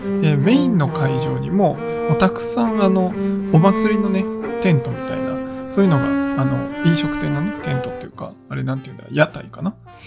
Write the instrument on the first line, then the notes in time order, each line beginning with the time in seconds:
double bass
0.00 G3
0.44 F3
0.88 D#3
1.76 A#3
2.67 A3
3.12 G3
3.54 A3
4.47 A#3
4.91 C4
5.81 C#4
6.70 D4
7.61 B3